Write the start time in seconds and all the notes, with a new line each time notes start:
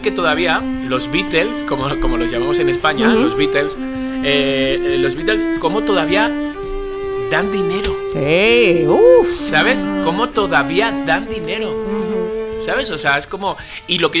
0.00 C4
0.93 D4
1.90 E4
2.34 F4
2.82 G4
3.75 C4
4.67 F4
5.18 E4
5.62 D4
6.54 G4
8.45 F4
9.37 D4
10.33 C#4
11.25 A3